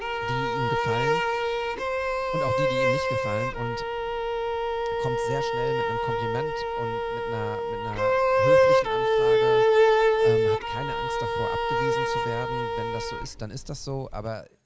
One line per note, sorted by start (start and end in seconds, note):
0.00 1.76 A#4
1.78 3.53 C5
3.53 7.95 A#4
7.97 8.84 C5
8.84 10.60 A4
10.60 13.25 A#4